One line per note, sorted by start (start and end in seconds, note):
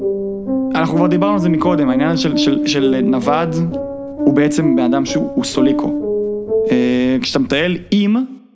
0.00 0.46 G3
0.46 0.92 C4
0.92 1.38 D4
1.38 1.61 D#4
1.63 1.86 D4
1.86 2.31 C4
2.31 2.77 D4
2.78 3.22 G3
3.22 3.69 B3
3.71 4.17 C#4
4.17 4.59 D4
4.59 5.05 E4
5.07 5.53 C#4
5.56 6.00 D4
6.00 6.46 G#3
6.47 6.93 A3